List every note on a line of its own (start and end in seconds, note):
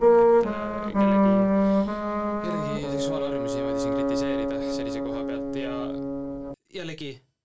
0.00 0.43 A#3
0.43 0.90 G#3
0.93 1.85 G3
1.85 2.79 G#3
2.81 6.54 C#3